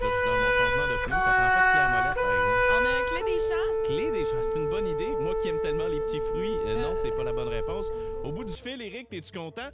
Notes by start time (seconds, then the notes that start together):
0.00 B4
1.10 F#4
2.15 B4
3.20 A4